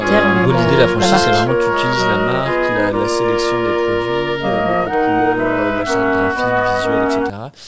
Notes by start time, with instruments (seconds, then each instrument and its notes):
0.00 bassoon C#4, clarinet F4, oboe G#4, flute C#5
0.48 bassoon A#3, oboe A#4
0.98 bassoon A3, oboe C5, flute F5
1.46 bassoon A#3, oboe A#4, flute C#5
1.71 bassoon G#3
1.92 bassoon F#3, clarinet F#4, flute D#5
2.44 bassoon B3, clarinet F4, oboe G#4
2.71 clarinet D#4
2.91 bassoon A#3, clarinet F4, oboe A#4, flute D5
4.39 bassoon F#3, clarinet A#3, flute D#5
4.64 bassoon F3
4.86 bassoon D#3, clarinet D#4, flute F#5
5.36 bassoon G#3, oboe B4, flute E5
5.84 bassoon A#3, clarinet C#4, oboe F#4
6.34 bassoon B3, clarinet B3, flute D#5
6.82 bassoon A#3, clarinet C#4
7.07 flute E5
7.20 flute F#5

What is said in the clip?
Alors, terme, en gros, l'idée de la franchise, c'est vraiment tu utilises la marque, la, la sélection des produits, euh, le code couleur, la charte graphique, visuelle, etc.